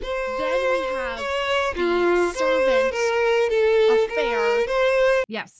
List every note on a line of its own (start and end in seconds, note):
0.02 1.16 C5
1.16 1.74 C#5
1.75 2.34 F4
2.34 2.91 C5
2.91 3.49 A#4
3.49 4.08 A4
4.09 4.67 A#4
4.67 5.24 C5